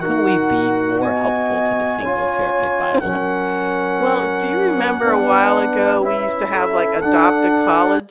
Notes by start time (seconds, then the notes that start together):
0.00 D#4 F#4 A#4 F#5
1.01 B3 D#5 G#5
2.00 C#4 F4 C#5
3.00 F#3 C#4 A#4 F#5
5.02 B3 D4 B4
5.99 C#4 E4 E5
6.51 A4
7.01 D4 F#5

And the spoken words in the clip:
can we be more helpful to the singles here at Faith Bible? Well, do you remember a while ago we used to have like adopt a college